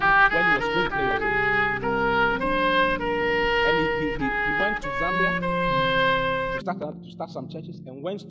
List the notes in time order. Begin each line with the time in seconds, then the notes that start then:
0.00 G4
0.29 G#4
0.59 A#4
0.90 G4
1.20 G#4
1.82 A#4
2.39 C5
2.99 A#4
4.19 G#4
4.82 C#5
5.41 C5